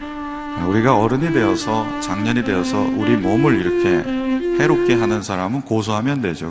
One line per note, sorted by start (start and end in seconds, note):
0.00 1.20 D4
1.20 1.60 E4
1.60 2.40 D4
2.40 2.99 C4
2.99 3.19 D4
3.22 3.62 E4
3.63 4.02 F4
4.02 4.39 C4
4.39 5.19 F4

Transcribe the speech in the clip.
아, 우리가 어른이 되어서 장년이 되어서 우리 몸을 이렇게 해롭게 하는 사람은 고소하면 되죠.